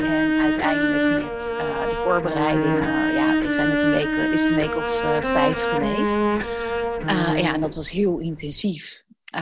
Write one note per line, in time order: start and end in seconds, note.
0.00 0.59 D#4
0.62 1.20 D4
1.20 2.23 A#3
2.23 2.83 D#3
2.84 3.43 D#4
3.44 4.00 D4
4.00 4.60 D#4
4.63 5.23 A#3
5.23 5.52 C4
5.52 5.81 A#3
5.81 6.40 G#3
6.41 7.00 A#3
7.02 7.61 D#3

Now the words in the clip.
En uiteindelijk met uh, de voorbereidingen. Ja, zijn het een week, is het een week of vijf geweest. ja, en dat was heel intensief.